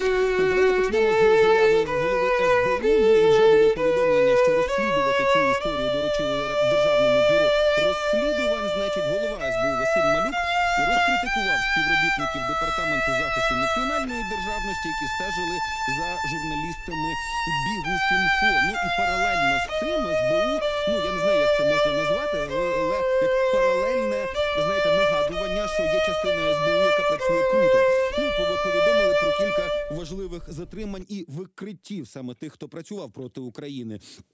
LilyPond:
\new Staff \with { instrumentName = "violin" } { \time 4/4 \tempo 4 = 64 fis'4 a'4 b'4 a'4 | b'4 cis''4 d''2~ | d''2 e''4 f''4 | g''4 e''2 a''4~ |
a''2 ais''4 g''4 | f''4 dis''4 d''2 | c''2 d''4 dis''4 | d''4 c''4 d''2 | }